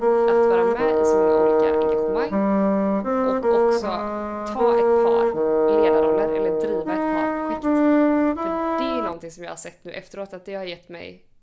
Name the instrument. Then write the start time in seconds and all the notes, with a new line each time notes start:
bassoon
0.00 A#3
0.77 D#3
2.30 G3
3.03 C4
3.41 A#3
3.81 G#3
4.57 A#3
5.33 D#3
6.84 D#4
7.61 D4
8.35 E4